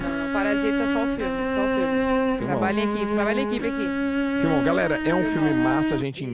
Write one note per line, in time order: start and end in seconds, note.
0.00 1.19 C#4
1.19 2.39 C4
2.39 3.59 G#3
3.61 4.79 C#4
4.79 5.99 D#4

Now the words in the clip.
não, não. Parasita só o filme, só o filme. Filmão. Trabalha em equipe, trabalha em equipe aqui. Filmão, galera, é um Filmão. filme massa, a gente Isso.